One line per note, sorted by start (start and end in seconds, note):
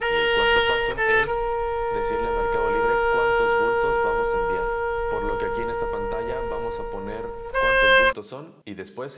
0.00 0.94 A#4
0.97 1.27 A4
1.27 7.52 A#4
7.53 8.13 C5